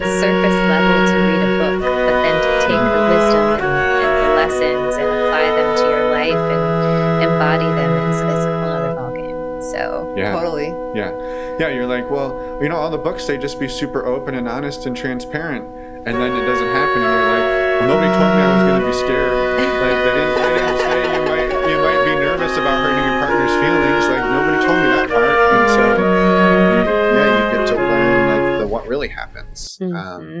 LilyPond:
<<
  \new Staff \with { instrumentName = "clarinet" } { \time 4/4 \tempo 4 = 67 cis''2 dis''4 e''4 | fis''8 e''8 dis''2 e''4~ | e''2 fis''2~ | fis''1~ |
fis''2. e''4~ | e''4 dis''2. | cis''4 gis''2 fis''4 | f''4 dis''2 cis''4 | }
  \new Staff \with { instrumentName = "oboe" } { \time 4/4 ais'2 b'2 | cis''4 b'2.~ | b'1~ | b'1~ |
b'2 cis''2 | ais'4 b'2. | cis''4 dis''4 ais'4. c''8 | d''4 cis''4 c''4 gis'4 | }
  \new Staff \with { instrumentName = "clarinet" } { \time 4/4 fis'2. gis'4 | fis'4. gis'8 a'4 gis'4~ | gis'2 dis'2~ | dis'1~ |
dis'2 fis'2~ | fis'1~ | fis'2 f'4 fis'4 | ais'2 gis'8. fis'16 f'4 | }
  \new Staff \with { instrumentName = "cello" } { \time 4/4 fis2 b8 ais8 gis4 | ais4 b2 e4~ | e2 b2~ | b1~ |
b2 ais2 | fis4 b2. | ais4 c'4 d'4 dis'4 | ais8 gis8 fis4 gis4 cis4 | }
>>